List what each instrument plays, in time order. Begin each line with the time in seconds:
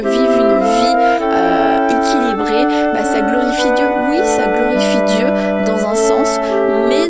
0.00 bassoon C4, horn E4, clarinet G4, flute E5
0.60 clarinet A4, flute F5
0.93 clarinet A#4
1.18 bassoon C#4, clarinet A4, flute G5
2.35 bassoon D4, horn D4, flute F#5
2.95 bassoon C#4
3.56 bassoon B3, clarinet B4
4.15 bassoon A3
4.73 bassoon G3, flute E5
5.88 bassoon A3, horn C#4, clarinet A4
6.49 clarinet G4